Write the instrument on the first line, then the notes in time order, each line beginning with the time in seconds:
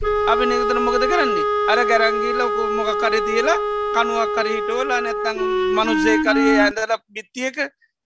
clarinet
0.02 G#4
5.35 F#4
5.83 D#4
6.24 C#4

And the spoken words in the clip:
අපි නිතර මොකද කරන්නේ? අර ගැරංගිල්ල මොක කර තියලා කනුවක් කර හිටෝල නැත්තං මනුස්සේ කරයේ ඇඳල බිත්තියක